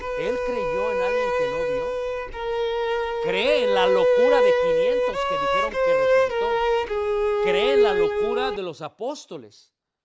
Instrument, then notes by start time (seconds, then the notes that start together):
violin
0.00 B4
2.32 A#4
3.45 B4
5.13 C#5
5.72 C5
6.29 A#4
6.88 G#4